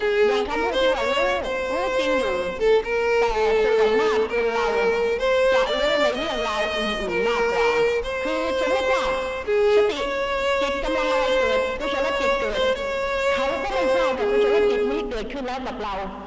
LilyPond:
\new Staff \with { instrumentName = "violin" } { \time 4/4 \tempo 4 = 127 gis'4 ais'8 c''8 cis''4 c''4~ | c''4. a'8 ais'4 a'4~ | a'4 ais'2 c''4 | d''4 dis''2 ais'4~ |
ais'4 c''2. | gis'4 cis''2 c''4~ | c''4 cis''4. c''8 cis''4~ | cis''4 c''4 gis'2 | }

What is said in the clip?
อย่างคำพูดที่ว่ารู้รู้จริงอยู่แต่ส่วนมากคนเราจะรู้ในเรื่องราวอื่นๆมากกว่าคือสมมติว่าสติจิตกำลังอะไรเกิดกุศลจิตเกิดเขาก็ไม่ทราบว่ากุศลจิตนี้เกิดขึ้นแล้วกับเรา